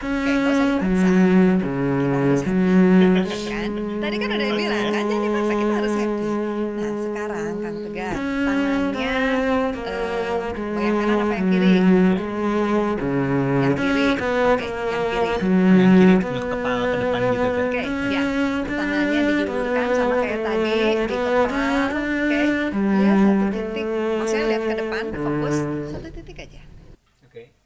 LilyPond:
\new Staff \with { instrumentName = "cello" } { \time 4/4 \tempo 4 = 74 cis'4 fis4 cis4 fis4 | gis1~ | gis2 cis'4 c'4 | ais4 gis4 fis4 gis4 |
cis4 cis'8 b8 ais4 fis4 | b2 cis'4 d'4 | b4 a4 b8 cis'8 d'4 | g4 a2 d4 | }